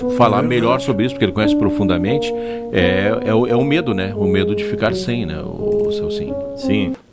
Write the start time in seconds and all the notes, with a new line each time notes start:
0.00 B3
0.66 C#4
1.41 D4
2.05 A#3
2.78 B3
3.48 A#3
4.14 G#3
4.87 F#3
5.59 G#3
6.27 C#4
6.61 C4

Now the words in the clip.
falar é melhor sobre isso, porque ele conhece profundamente. É, é, o, é o medo, né? O medo de ficar sem, né, o, o Celcinho? Sim.